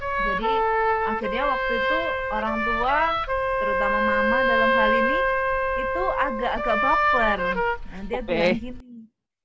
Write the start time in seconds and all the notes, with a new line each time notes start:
0.00 C#5
0.41 A4
1.22 C5
2.45 D5
2.87 E5
3.27 C5
6.55 D5
7.37 C5
7.55 A#4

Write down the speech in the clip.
Jadi akhirnya waktu itu orang tua, terutama mama dalam hal ini, itu agak-agak baper. Nah, dia okay. bilang gini,